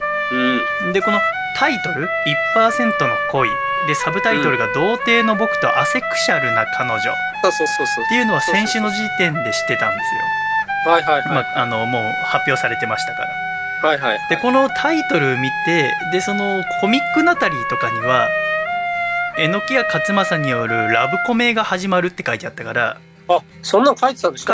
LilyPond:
\new Staff \with { instrumentName = "trumpet" } { \time 4/4 \tempo 4 = 90 d''4. e''8 fis''4 e''4 | d''4 cis''4 b'4. cis''8 | d''4 e''4 fis''4 gis''4 | a''4 fis''4 e''4 a''4 |
g''8 fis''2.~ fis''8~ | fis''4 gis''4 fis''4 gis''4 | fis''4 f''4 cis''4 dis''4 | f''4 dis''2 f''4 | }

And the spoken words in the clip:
うん。でこのタイトル「1%の恋」でサブタイトルが「童貞の僕とアセクシャルな彼女」そうそうそうそう。っていうのは先週の時点で知ってたんですよ、はいはいはい。まあ、あのもう発表されてましたからはいはい、はい。でこのタイトル見てでそのコミックナタリーとかには榎谷勝正によるラブコメが始まるって書いてあったからあ、そんなん書いてたんですか？